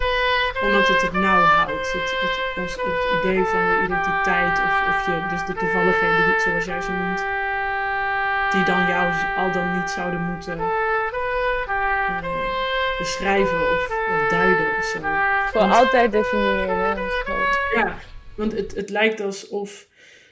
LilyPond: \new Staff \with { instrumentName = "oboe" } { \time 4/4 \tempo 4 = 108 b'4 c''4 d''4 c''4~ | c''4 b'4 a'4 g'4~ | g'2 a'2 | g'1~ |
g'2. a'4 | b'4 g'4 c''2 | b'4 a'2 g'4 | c''4 b'4 a'8 b'8 cis''4 | }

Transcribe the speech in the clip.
omdat het het nauw houdt. Het, het, het, idee van je identiteit of, of je, dus de toevalligheden, die, zoals jij ze noemt, die dan jou al dan niet zouden moeten uh, beschrijven of, of duiden of zo. Voor want, altijd definiëren en zo. Ja, want het, het lijkt alsof